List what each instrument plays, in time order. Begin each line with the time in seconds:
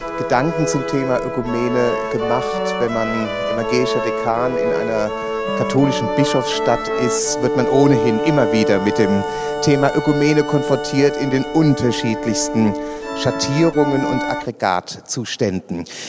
0.00 bassoon E3, trombone E4, viola G#4, violin B4
1.41 bassoon A3, viola A4, violin C#5
2.13 bassoon G#3, trombone F#4, violin D5
2.52 bassoon F#3
2.87 bassoon G#3, trombone E4, viola B4, violin E5
3.24 violin D5
3.58 bassoon A3, viola A4, violin C#5
4.33 bassoon E3, viola G#4, violin B4
5.05 bassoon A3, viola A4, violin C#5
5.44 bassoon G3
5.77 bassoon F#3, trombone D4, violin D5
6.14 bassoon D3
6.49 bassoon A3, violin E5
6.87 trombone C#4
7.21 bassoon D3, trombone D4, violin F#5
11.57 bassoon D4
13.01 bassoon C#4, trombone E4, violin A5
13.72 bassoon D4, trombone D4, violin F#5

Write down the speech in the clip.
Gedanken zum Thema Ökumene gemacht. Wenn man evangelischer Dekan in einer katholischen Bischofsstadt ist, wird man ohnehin immer wieder mit dem Thema Ökumene konfrontiert in den unterschiedlichsten Schattierungen und Aggregatzuständen.